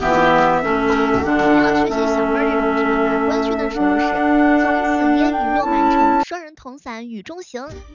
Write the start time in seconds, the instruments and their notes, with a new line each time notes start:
0.00 bassoon E3, clarinet B3, oboe G4, flute E5
0.61 bassoon A3, clarinet C#4, oboe A4
1.24 bassoon D3, clarinet D4, flute F#5
1.87 bassoon A3, clarinet C#4, flute E5
3.73 bassoon D4, clarinet D4, flute F#5
5.31 flute G5
5.62 bassoon C#4, clarinet E4, flute A5